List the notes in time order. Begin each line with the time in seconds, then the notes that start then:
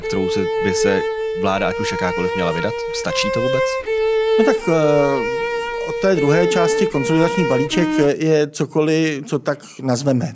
0.02 A4
1.52 A#4
3.06 C5
3.85 A4
4.60 A#4
6.14 A4
6.92 A#4
7.70 D#4